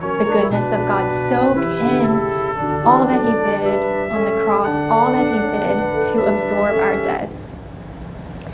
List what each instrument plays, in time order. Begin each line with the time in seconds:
0.00 tuba F#3, trombone C#4, horn A#4, trumpet C#5
0.27 trombone D4
0.40 trombone E4
0.49 tuba B2, trombone D4, horn F#4, trumpet B4
1.54 tuba E3, trombone E4, horn G4
1.83 tuba D3
2.02 tuba C#3, trumpet A4
2.56 tuba D3, trombone D4, horn F#4
2.80 tuba E3, horn G4
3.08 tuba F#3, horn A4, trumpet D5
3.58 tuba G3, horn B4, trumpet E5
4.12 tuba A3, trombone C#4, horn A4
4.62 tuba D3, trombone D4, trumpet F#5
5.15 tuba D4
5.40 tuba C#4
5.62 tuba B3, horn B4
5.93 tuba A3
6.16 tuba G3, trumpet E5
6.67 tuba A3, trombone C#4, horn A4
6.93 horn G4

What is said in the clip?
the goodness of God, soak in all that He did on the cross, all that He did to absorb our debts.